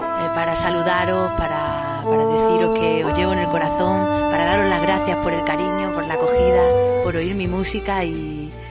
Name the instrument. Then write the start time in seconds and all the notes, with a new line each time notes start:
trombone
0.00 E4
2.02 A3
3.05 D4
6.09 B3